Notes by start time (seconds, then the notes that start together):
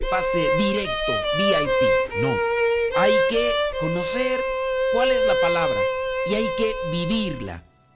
0.02 C5
0.84 D#5
1.24 D5
1.65 C5
2.10 A#4
2.90 C5
3.32 D5
3.72 C5